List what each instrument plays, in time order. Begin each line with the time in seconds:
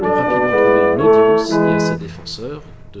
0.00 tuba F#3, trombone D4, horn A4, trumpet D5
0.26 tuba B3, horn F#4
0.50 tuba G#3, trombone B3, horn E4
0.97 tuba A3, trombone A3, trumpet C#5
1.48 tuba E3, trombone G#3, trumpet B4